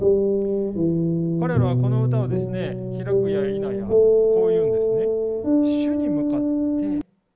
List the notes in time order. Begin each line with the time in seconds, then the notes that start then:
0.00 G3
0.75 E3
1.54 B2
2.30 F#3
3.07 G3
3.88 A3
5.44 D4